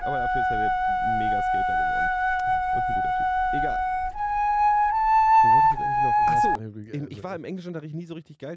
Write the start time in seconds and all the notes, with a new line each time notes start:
0.00 F#5
4.13 G#5
4.91 A5
5.75 G#5